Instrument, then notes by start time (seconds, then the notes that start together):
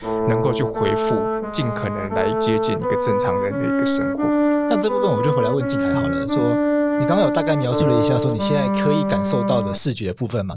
bassoon
0.02 A2
0.73 A3
1.41 G#3
2.09 A3
2.80 B3
3.48 C#4
4.17 D4
4.86 B3
5.58 C#4
6.27 D4
7.69 D3
8.37 G3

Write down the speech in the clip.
能够去回复，尽可能来接近一个正常人的一个生活。那这部分我就回来问静凯好了，说。你刚刚有大概描述了一下，说你现在可以感受到的视觉部分嘛？